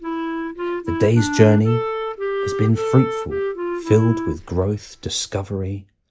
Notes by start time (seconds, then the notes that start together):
0.00 E4
0.55 F4
0.83 E4
1.11 D4
1.61 A4
2.17 G4
2.73 A4
3.28 G4
3.54 F4
3.81 E4